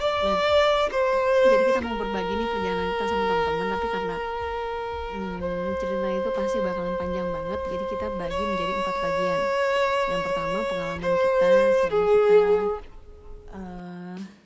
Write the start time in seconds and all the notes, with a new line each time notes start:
0.00 D5
0.91 C5
1.82 A#4
5.40 C5
8.30 C#5
11.02 C5
11.89 G#4